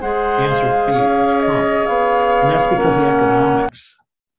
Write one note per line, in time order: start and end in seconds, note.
0.00 0.92 G#3
0.00 2.75 G#4
0.00 0.92 C5
0.00 0.46 F#5
0.48 1.40 F5
0.92 1.84 C#4
0.92 3.69 C#5
1.40 1.86 D#5
1.86 2.76 B3
1.86 2.78 F5
2.75 3.68 A#3
2.75 3.67 C#4
2.75 3.69 F#5